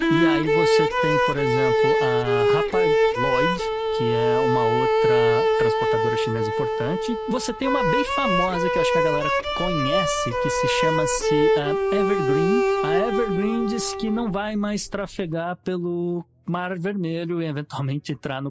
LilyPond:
\new Staff \with { instrumentName = "violin" } { \time 4/4 \tempo 4 = 134 e'4 a'4 b'4 a'4~ | a'4 gis'4 a'4 b'4 | a'1~ | a'1~ |
a'4 b'4 cis''4 b'4~ | b'8 cis''8 d''2 b'4~ | b'4 a'4 g'2~ | g'1 | }